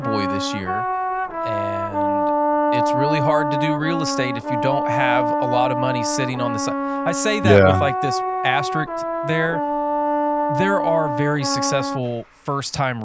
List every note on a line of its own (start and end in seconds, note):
0.00 0.63 C#4
0.66 1.29 F#4
1.29 1.91 E4
1.91 3.80 D4
3.80 4.43 C#4
4.43 6.32 D4
6.36 7.60 C#4
7.60 8.86 F#4
8.86 9.49 E4
9.51 11.38 D4
11.38 12.01 C#4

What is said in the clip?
boy this year, and it's really hard to do real estate if you don't have a lot of money sitting on the side. I say that Yeah. with like this asterisk there. There are very successful first time